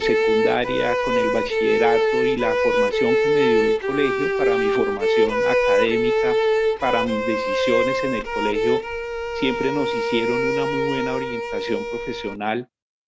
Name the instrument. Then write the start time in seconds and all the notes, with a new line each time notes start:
violin
0.00 A4
0.63 B4
1.48 A4
2.38 B4
2.91 A4
3.81 G4
4.99 A4
5.29 B4
5.89 A4
6.80 B4
7.06 C5
8.24 A#4
8.54 A4
8.82 A#4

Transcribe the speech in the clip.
secundaria, con el bachillerato y la formación que me dio el colegio para mi formación académica, para mis decisiones en el colegio, siempre nos hicieron una muy buena orientación profesional.